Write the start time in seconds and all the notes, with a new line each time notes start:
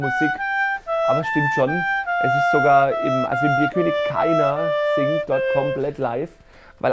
0.00 F#5
0.37 G5
0.86 E5
1.22 A5
1.66 G5
2.05 F5
2.88 E5
3.29 F5
3.73 D5
4.13 E5
4.53 D5
5.28 C5